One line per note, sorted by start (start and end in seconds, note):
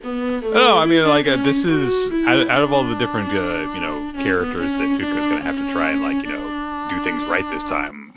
0.03 0.42 B3
0.42 0.83 A3
0.83 1.03 E4
1.03 1.23 D4
1.23 1.65 C#4
1.68 2.10 F#4
2.10 2.49 E4
2.49 4.14 D4
4.14 4.35 C#4
4.39 4.58 B3
4.58 4.99 C#4
5.00 5.40 D4
5.40 6.24 C#4
6.24 7.91 D4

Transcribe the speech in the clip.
I know. I mean, like uh, this is out, out, of all the different, uh, you know, characters that Fuko is going to have to try and like, you know, do things right this time.